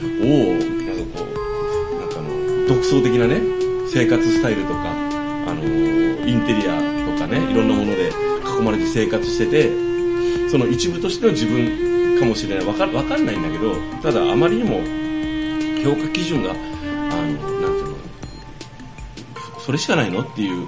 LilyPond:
\new Staff \with { instrumentName = "viola" } { \time 4/4 \tempo 4 = 107 e'2 gis'2 | fis'2. e'4 | d'2 e'4 d'4~ | d'4 c'4 ais'8 gis'8 g'8 e'8 |
f'1 | dis'4 f'4 dis'2~ | dis'4 f'4 dis'2~ | dis'2 d'4 g'4 | }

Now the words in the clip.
おおなんかこうなんかあの独創的なね生活スタイルとかあのインテリアとかねいろんなもので囲まれて生活しててその一部としての自分かもしれない。わかわかんないんだけどただあまりにも評価基準があのなんていうのそれしかないのっていう